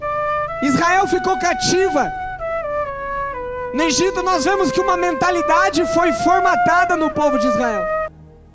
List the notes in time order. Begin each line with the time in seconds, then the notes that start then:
0.00 D5
0.47 E5
0.97 F#5
2.39 E5
2.62 D5
2.85 C#5
3.33 B4
4.30 C5
5.24 D5
5.74 E5
6.18 F5
6.89 D#5
7.13 D5
7.60 D#5